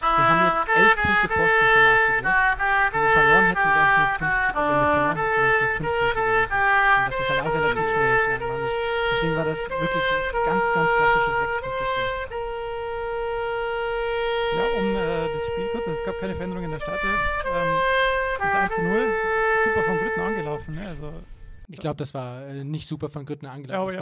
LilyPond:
\new Staff \with { instrumentName = "oboe" } { \time 4/4 \tempo 4 = 93 e'4 a'8 gis'8 a'4. fis'8 | g'8 a'4 g'4 fis'8 d'4 | a'4 ais'8 a'8 g'4 c''8 ais'8 | a'4 ais'2 c''4 |
ais'2 c''4 ais'4~ | ais'1~ | ais'2 d''4 c''4~ | c''8 g'8 a'2. | }